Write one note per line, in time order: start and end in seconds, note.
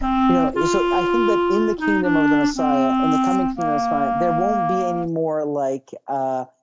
0.01 0.52 C4
0.53 1.78 F4
1.78 2.02 D#4
2.02 2.53 D4
2.54 3.55 C4
3.55 5.07 A#3